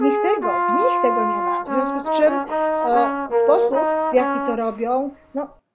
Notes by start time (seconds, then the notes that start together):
0.00 G#4
0.41 F4
1.66 C#4
2.04 D#4
2.26 C#4
2.50 D#4
2.93 C#4
3.29 A#3
3.74 D#4
4.16 C#4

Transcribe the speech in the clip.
nich tego, w nich tego nie ma. W związku z czym e, sposób, w jaki to robią, no